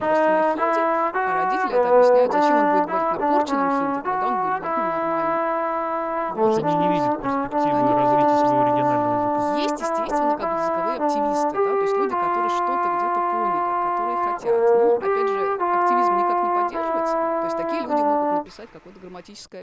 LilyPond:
\new Staff \with { instrumentName = "trombone" } { \time 4/4 \tempo 4 = 104 dis'4 e'4 fis'4 b4 | d'4 e'8 d'8 cis'4 fis'4 | e'2. a8 d'8~ | d'8 cis'8 d'2.~ |
d'4 e'8 d'8 e'4 d'4 | g'4 f'2.~ | f'4 ais4 g'4 f'4~ | f'4 e'2 d'4 | }